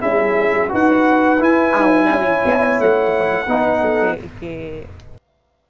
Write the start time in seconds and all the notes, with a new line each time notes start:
0.00 C#4 E4 G#4 E5
0.68 D#4 F#4 B4 F#5
1.39 E4 G#5
1.75 D#4
2.09 C#4 C#5
2.45 B3
2.79 A3 F#5
3.46 B3 D#4 B4
3.81 A4